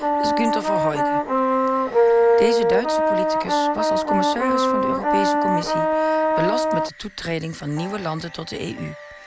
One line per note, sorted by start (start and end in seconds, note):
0.00 0.62 D4
0.62 0.94 D#4
0.94 1.25 D4
1.28 1.90 C4
1.91 2.83 A#3
2.83 3.46 D#4
3.46 3.76 D4
3.76 4.06 D#4
4.06 4.37 D4
4.39 5.01 C4
5.02 5.64 D4
5.65 6.89 D#4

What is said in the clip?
is Günther Verheugen. Deze Duitse politicus was als commissaris van de Europese Commissie belast met de toetreding van nieuwe landen tot de EU,